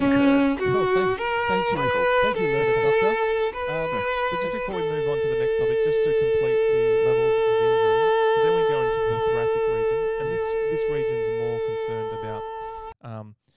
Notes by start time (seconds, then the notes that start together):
0.00 C#4
0.59 F#4
1.18 A#4
1.76 B4
2.34 A4
3.53 B4
4.72 A4